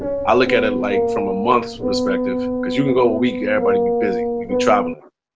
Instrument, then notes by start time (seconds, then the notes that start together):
tuba
0.00 C#4
0.45 B3
0.90 A#3
1.81 B3
3.59 A#3
4.49 B3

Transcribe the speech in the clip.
I look at it like from a month's perspective because you can go a week everybody be busy you be traveling,